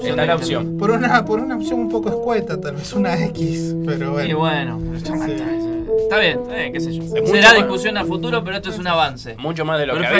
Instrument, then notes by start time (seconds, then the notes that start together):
tuba
0.00 B3
0.39 E3
1.24 D#4
1.65 E4
2.08 A#3
2.49 F#3
2.92 B3
3.35 E3
5.04 D#4
5.43 E4
5.86 A3
6.31 B3
6.72 E3
7.09 A3
7.56 B3
7.99 E3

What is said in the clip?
Está la opción. Por una, por una opción un poco escueta, tal vez una X, pero bueno. Y bueno, Sí. está- bien, está bien, qué sé yo. Será más- discusión a futuro, pero esto es un avance. Mucho más de lo Perfecto.